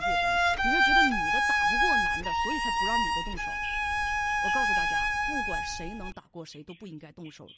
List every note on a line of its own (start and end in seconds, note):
0.00 0.56 F5
0.58 1.11 G5
1.11 2.22 G#5
2.23 3.34 A#5
3.36 6.12 G#5